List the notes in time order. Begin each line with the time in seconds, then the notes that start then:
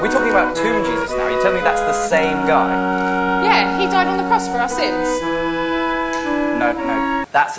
0.00 B2 D#4 F#4 B4
0.52 E3 E4 G#4
0.78 A#4 C#5
1.06 B3 F#4 B4 D#5
1.58 G#3 G#4 F5
2.09 F#3 C#4 A#4 F#5
4.68 B3 D#4 B4
5.18 E3 E4 G#5
5.69 E4
6.24 D4
6.76 C#4 C#5 A#5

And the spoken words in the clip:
we talking about tomb Jesus now? You tell me that's the same guy? Yeah, he died on the cross for our sins. No, no, that's